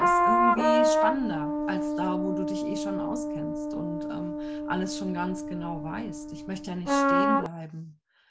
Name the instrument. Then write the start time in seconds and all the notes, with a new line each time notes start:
trombone
0.00 F4
0.58 D#4
1.15 D4
6.86 C#4